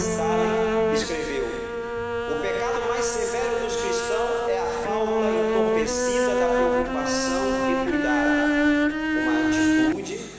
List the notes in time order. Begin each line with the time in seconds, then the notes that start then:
0.00 A3
1.03 A#3
4.86 A3
5.85 B3
6.86 C4
7.90 D4
8.90 D#4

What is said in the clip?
Stalin escreveu: O pecado mais severo dos cristãos é a falta entorpecida da preocupação e cuidado, uma atitude